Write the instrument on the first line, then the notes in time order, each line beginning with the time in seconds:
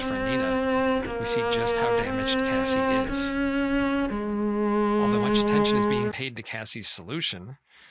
cello
0.00 C4
1.05 A#3
2.05 C4
3.07 C#4
4.09 G#3